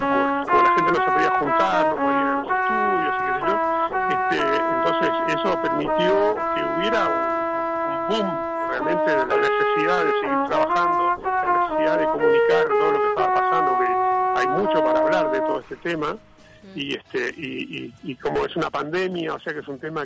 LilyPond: \new Staff \with { instrumentName = "trombone" } { \time 4/4 \tempo 4 = 123 cis'4 f'4 fis'4 e'8 dis'8 | cis'4 fis'2 e'4 | fis'4 e'2. | dis'4 e'2.~ |
e'2 dis'4 gis'4~ | gis'4 cis'8 dis'8 f'4 fis'8 f'8 | dis'4 ais'4 gis'4 fis'4~ | fis'2 dis'2 | }